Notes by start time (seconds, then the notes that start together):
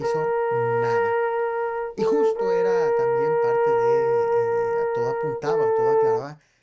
0.00 A#4
1.97 A4
2.36 A#4
5.43 A4